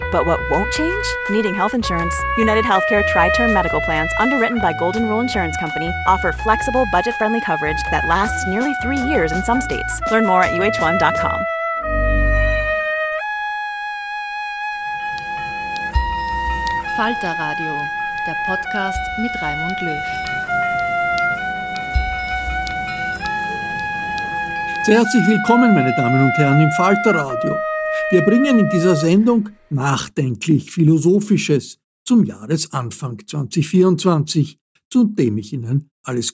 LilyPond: \new Staff \with { instrumentName = "trumpet" } { \time 4/4 \tempo 4 = 66 b'2 cis''4 dis''4 | e''4 fis''2 gis''4~ | gis''4 fis''2 e''4~ | e''4 dis''4. gis''4.~ |
gis''4. ais''4 gis''4.~ | gis''8 fis''2 f''4 fis''8~ | fis''4. gis''2 fis''8 | f''2 dis''2 | }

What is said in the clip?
But what won't change? Needing health insurance. United Healthcare Tri Term Medical Plans, underwritten by Golden Rule Insurance Company, offer flexible, budget friendly coverage that lasts nearly three years in some states. Learn more at uh1.com. Falter Radio, der Podcast mit Raimund Löw. Sehr herzlich willkommen, meine Damen und Herren, im Falter Radio. Wir bringen in dieser Sendung nachdenklich Philosophisches zum Jahresanfang 2024, zu dem ich Ihnen alles